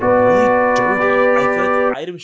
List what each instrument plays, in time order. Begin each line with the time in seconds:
0.00 tuba B3, trombone F#4, horn B4, trumpet D5
0.99 trombone G4